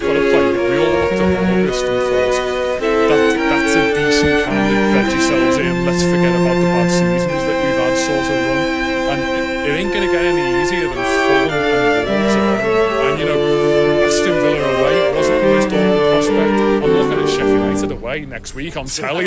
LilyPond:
<<
  \new Staff \with { instrumentName = "violin" } { \time 4/4 \tempo 4 = 107 cis''2. dis''4~ | dis''4 e''8 fis''8 g''4 fis''4 | g''2 a''2~ | a''4 g''2.~ |
g''4. a''2 g''8~ | g''8 f''4 e''2 d''8~ | d''2 dis''8 d''8 c''4 | d''4 ais'4 a'8 g'4. | }
  \new Staff \with { instrumentName = "violin" } { \time 4/4 gis'4 ais'2 b'4~ | b'4 a'4 ais'8 a'4. | ais'4 c''2.~ | c''1~ |
c''2.~ c''8 cis''8~ | cis''8 d''2 cis''4 a'8~ | a'4. b'8 c''4 fis'8 g'8 | a'4. g'8 fis'4 d'4 | }
  \new Staff \with { instrumentName = "viola" } { \time 4/4 f'2 fis'2~ | fis'4 e'2 d'4~ | d'4 e'4 f'2~ | f'4 e'2.~ |
e'4. f'2 g'8~ | g'8 a'4 ais'4 a'8 g'8 f'8~ | f'2 g'4 dis'4 | d'2 c'8 ais4. | }
  \new Staff \with { instrumentName = "cello" } { \time 4/4 cis'4 ais4 fis4 b4~ | b4 c'4 cis'4 d'4 | g4 c'4 f2~ | f4 c'2.~ |
c'4. f'2 e'8~ | e'8 d'4 g4 a4 d8~ | d4 d'4 c'8 ais8 a8 g8 | fis8 d8 g4 d4 g,4 | }
>>